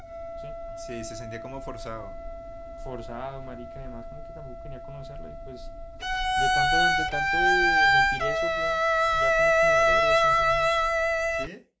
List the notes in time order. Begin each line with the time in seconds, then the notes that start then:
0.00 E5
6.01 F#5
7.11 G5
8.19 E5